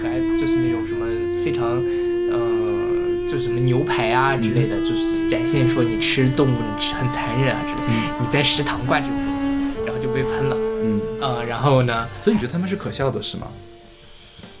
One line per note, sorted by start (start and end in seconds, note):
0.00 0.88 E4
0.88 4.41 F4
4.41 6.18 E4
6.18 8.83 D4
8.84 9.73 C#4
9.74 11.51 A3